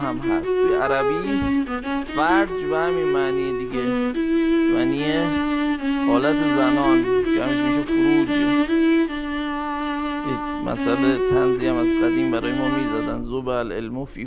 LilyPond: \new Staff \with { instrumentName = "viola" } { \time 4/4 \tempo 4 = 145 dis'8 e'8 fis'4 gis'4 cis'4 | b8 cis'8 dis'8 e'8 fis'2~ | fis'4 b4 e'2 | d'2 cis'4 d'4~ |
d'8 e'8 fis'8 e'8 d'4 e'4 | d'4 e'4 d'2~ | d'2 cis'4 fis'4 | e'2 d'2 | }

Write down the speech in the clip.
هم هست. توی عربی فرج به همین معنی دیگه. معنی آلت زنان. جمعش میشه فروج. یه مسئله تنزی هم از قدیم برای ما می‌زدن. زوب العلم فی